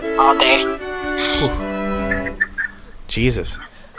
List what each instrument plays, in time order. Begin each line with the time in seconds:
0.00 cello C#4, viola E4, violin A4 E5
0.41 violin G4
0.77 cello D4, viola D4, violin F#4 F#5
1.56 cello G3, violin B4 E5
1.95 viola C#4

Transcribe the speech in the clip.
all day. Jesus.